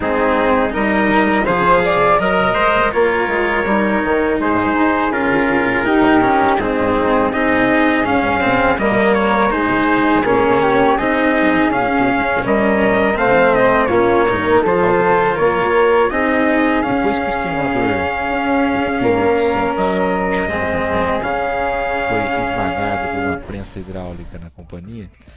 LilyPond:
<<
  \new Staff \with { instrumentName = "trumpet" } { \time 4/4 \tempo 4 = 82 gis'4 dis''4 f''4 ais'8 c''8 | cis''2 c''4 ais'4~ | ais'4 gis'4 dis''4 f''4 | dis''8 cis''8 c''4 cis''4 dis''4 |
f''4 dis''4 f''8 dis''8 cis''4 | c''4 cis''4 dis''4 f''4~ | f''2. dis''4~ | dis''4 f''2. | }
  \new Staff \with { instrumentName = "flute" } { \time 4/4 dis'4 ais'4 c''8 d''8 dis''4 | ais'2 gis'2 | g'4 dis'4 gis'2 | ais'4 gis'4. g'8 gis'4~ |
gis'4 ais'4 c''4 f'8 ais'8 | a'4 ais'4 gis'2~ | gis'2 ais'2 | gis'1 | }
  \new Staff \with { instrumentName = "cello" } { \time 4/4 c'4 dis'4 gis'4 ais'4 | f'4 dis'2 f'4 | dis'8 cis'8 c'4 dis'4 cis'8 c'8 | ais4 dis'4 cis'4 dis'4 |
cis'2 c'4 cis'8 dis'8 | f'2 dis'4 cis'4~ | cis'1 | c'4 cis'2. | }
  \new Staff \with { instrumentName = "bassoon" } { \time 4/4 gis4 g4 f4 fis8 gis8 | ais8 gis8 g8 dis8 gis8 dis'8 cis'4 | dis'4 gis4 c'4 cis'4 | g4 gis4 ais4 c'4 |
cis'4 g4 a4 ais4 | f4 ais4 c'4 cis'4 | cis4 cis'4 ais4 fis4 | gis4 cis2. | }
>>